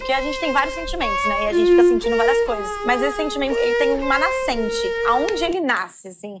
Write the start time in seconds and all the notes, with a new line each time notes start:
0.00 C5
1.00 C#5
1.51 F4
2.03 A#4
2.48 G#4
3.49 A#4
4.01 C5
4.52 A#4